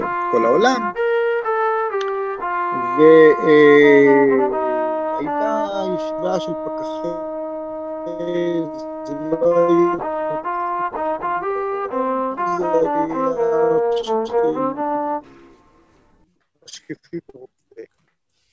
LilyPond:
\new Staff \with { instrumentName = "trombone" } { \time 4/4 \tempo 4 = 126 f'2 ais'4 a'4 | g'4 f'2. | dis'8 d'8 c'16 d'16 dis'4. d'4 | dis'1~ |
dis'1 | f'4 dis'4 f'4 dis'8 f'8 | g'4 c'4 f'8 dis'8 d'8 c'8 | ais4. a8 ais8 c'8 d'4 | }